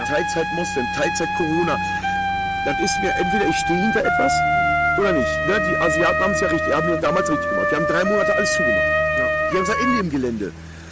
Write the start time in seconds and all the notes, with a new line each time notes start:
0.00 G#5
2.02 G5
4.03 F5
5.00 D#5
7.03 D5
8.03 D#5
9.51 C#5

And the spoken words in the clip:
Teilzeit-Moslem, Teilzeit-Corona, das ist mir, entweder ich stehe hinter etwas oder nicht. Ne? Die Asiaten haben es ja richtig, haben ja damals richtig gemacht. Die haben drei Monate alles zugemacht. Ja. Die haben es Ende im Gelände.